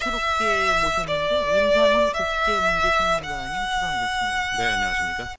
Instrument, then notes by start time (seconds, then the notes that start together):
violin
0.00 E5
1.07 D5
2.13 E5
3.23 F#5